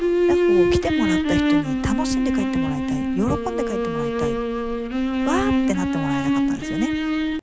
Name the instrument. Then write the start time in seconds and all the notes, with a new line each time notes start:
viola
0.00 F4
0.83 D#4
1.24 D4
1.63 C4
3.27 A#3
4.90 C4
5.73 C#4
6.61 D#4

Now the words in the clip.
なんかこう、来てもらった人に楽しんで帰ってもらいたい。喜んで帰ってもらいたい。わーってなってもらいたかったんですよね。